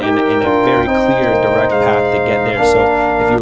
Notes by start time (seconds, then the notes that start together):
0.00 D#4 G4 A#4 G5
0.43 D4 F4
0.85 C4 D#4 C5
1.29 A#3
1.70 G#3 F5
2.57 A#3 D4 A#4